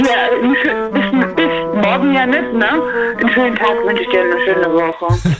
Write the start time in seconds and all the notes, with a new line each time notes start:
0.00 B3
0.67 A3
0.90 G3
1.14 F#3
1.33 E3
1.80 F#3
2.22 B2
2.72 B3
2.91 A#3
3.13 G#3
3.59 A#3
4.03 B3
4.48 E3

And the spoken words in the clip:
Ja, bis, bis morgen ja nicht, ne? Einen schönen Tag wünsche ich dir, eine schöne Woche.